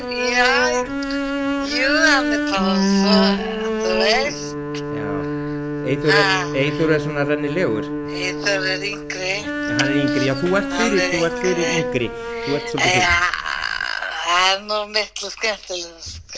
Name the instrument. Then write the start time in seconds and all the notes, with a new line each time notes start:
cello
0.00 B3
0.86 C#4
1.68 D4
2.56 G3
3.37 A3
4.29 D3
9.43 D4
10.28 C#4
11.14 B3
12.00 A#3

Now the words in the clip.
já, jú, hann er bara svo, þú veist, Já, Eithor er, Ah. Er svona rennilegur, Eithor er yngri. já, hann er yngri, já, þú ert fyrir, þú ert fyrir yngri. þú ert svolítið Já, fyrir, það er nú miklu skemmtilega, sko.